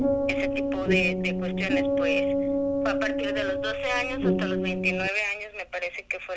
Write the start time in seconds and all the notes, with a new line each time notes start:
0.00 C#4
0.86 F#3
1.69 C#4
4.22 F#3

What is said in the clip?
Ese tipo de, de cuestiones pues fue a partir de los 12 años hasta los 29 años me parece que fue